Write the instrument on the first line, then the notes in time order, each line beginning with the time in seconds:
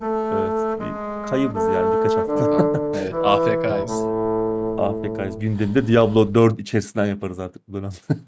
bassoon
0.00 A3
0.78 G#3
1.53 A3
2.26 D3
3.10 E3
3.85 A2